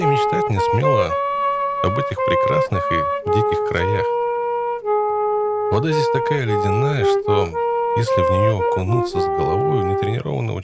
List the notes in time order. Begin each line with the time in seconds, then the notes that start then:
0.00 G#4
0.55 A#4
0.80 C5
1.06 C#5
2.16 C5
2.71 C#5
3.22 G#4
3.76 A#4
4.81 G#4
5.86 A#4
6.44 G#4
6.95 G4
7.21 G#4
7.51 A#4
8.05 C5
8.54 A#4
8.83 F4
9.09 G4